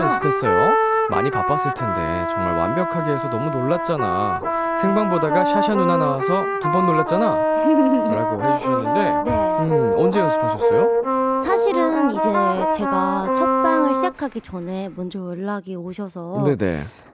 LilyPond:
\new Staff \with { instrumentName = "trombone" } { \time 4/4 \tempo 4 = 136 fis'8 g'8 a'4. g'8 fis'4 | e'1~ | e'4 fis'4 e'2 | d'4 c'4 g'4 f'4 |
dis'2. d'8 c'8 | d'4 dis'4 ais4 dis'4 | ais4 c'4 ais8 c'8 cis'8 dis'8 | f'8 dis'8 cis'4 c'2 | }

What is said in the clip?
연습했어요? 많이 바빴을 텐데 정말 완벽하게 해서 너무 놀랐잖아. 생방 보다가 샤샤 누나 나와서 두 번 놀랐잖아. 라고 해주셨는데, 네. 음, 언제 연습하셨어요? 사실은 이제 제가 첫 방을 시작하기 전에 먼저 연락이 오셔서 네네.